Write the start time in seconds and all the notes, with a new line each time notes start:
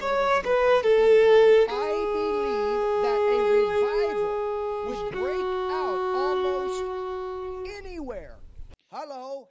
0.00 C#5
0.44 B4
0.83 A4
1.69 G#4
5.13 F#4